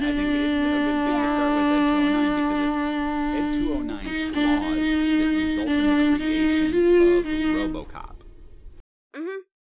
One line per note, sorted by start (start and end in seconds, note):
0.00 4.02 D4
4.05 4.32 D#4
4.34 4.61 D4
4.61 5.66 D#4
5.66 6.19 D4
6.19 6.72 D#4
6.72 7.24 F4
7.24 7.77 D#4